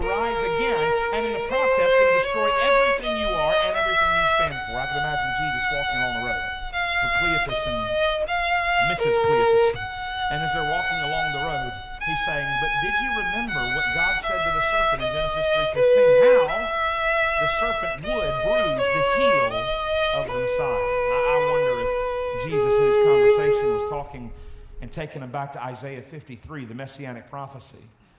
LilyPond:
\new Staff \with { instrumentName = "violin" } { \time 4/4 \tempo 4 = 80 ais'2 c''4 cis''4 | dis''4 e''4 fis''2~ | fis''4 f''4 dis''4 f''4 | ais'4 fis''2. |
gis''2 fis''4 e''4 | dis''4 b'4 e''2 | dis''4 cis''4 dis''4 b'4~ | b'2 gis'2 | }